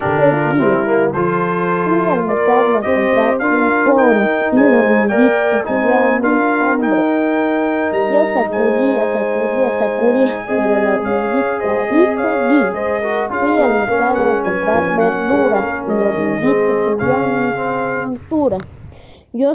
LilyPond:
<<
  \new Staff \with { instrumentName = "trumpet" } { \time 4/4 \tempo 4 = 106 ais'2 c''2 | d''4 dis''4 f''4 g''4 | gis''4 g''4 gis''4 f''4 | g''2 ais''4 gis''4~ |
gis''2.~ gis''8 f''8~ | f''8 dis''4 f''4 dis''4 f''8~ | f''4 fis''8 gis''4 fis''4 f''8 | dis''2 f''2 | }
  \new Staff \with { instrumentName = "horn" } { \time 4/4 g'8 f'8 e'4 a'2 | ais'4 c''4 ais'2 | c''4 d''4 c''4 ais'4~ | ais'2. c''4~ |
c''2~ c''8 dis''4 cis''8~ | cis''8 c''8 dis''8 cis''4 c''8 ais'8 gis'8~ | gis'8 ais'4 b'4 ais'4.~ | ais'4 gis'2. | }
  \new Staff \with { instrumentName = "trombone" } { \time 4/4 d'4 c'8 ais8 f'2~ | f'4 g'4 f'4 dis'4~ | dis'4 ais'4 dis'4 f'4 | dis'1~ |
dis'2~ dis'8 gis'4.~ | gis'2. fis'8 f'8 | dis'8 cis'2.~ cis'8~ | cis'4 c'4 cis'4 c'4 | }
  \new Staff \with { instrumentName = "tuba" } { \time 4/4 d4 g4 f2 | ais4 c'4 d'4 dis'4 | gis4 ais4 c'4 d'4 | dis'2 g4 gis4~ |
gis2~ gis8 c'4 cis'8~ | cis'8 gis8 c'8 cis'4 gis4 cis'8 | b8 ais8 gis8 fis8 f8 fis8 gis8 ais8 | fis8 dis8 gis4 cis2 | }
>>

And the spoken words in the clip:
seguía. Fui al mercado a comprar un poro y la hormiguita subió a mi hombro. Yo sacudía, sacudía, sacudía, pero la hormiguita ahí seguía. Fui al mercado a comprar verdura y la hormiguita subió a mi cintura. Yo